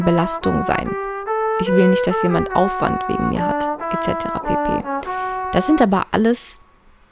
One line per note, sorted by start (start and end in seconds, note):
0.00 0.42 E4
0.42 0.84 F#4
0.85 1.26 G4
1.26 1.65 A4
1.65 2.08 B4
2.10 2.29 A4
2.29 2.50 G4
2.50 3.35 F#4
3.36 3.78 D4
3.79 4.43 E4
4.44 4.83 D4
4.83 5.04 C#4
5.05 5.89 F#4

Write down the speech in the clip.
Belastung sein. Ich will nicht, dass jemand Aufwand wegen mir hat, etc. pp. Das sind aber alles